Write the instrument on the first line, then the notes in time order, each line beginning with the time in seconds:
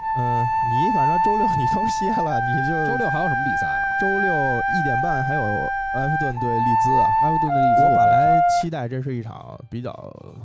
flute
0.00 A5
2.29 G5
6.34 A5
7.48 F5